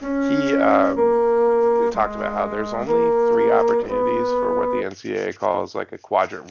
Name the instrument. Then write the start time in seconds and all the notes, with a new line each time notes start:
bassoon
0.00 C#4
0.95 A#3
1.93 G#3
2.86 A#3
3.88 B3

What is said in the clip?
he um, talked about how there's only three opportunities for what the NCAA calls like a quadrant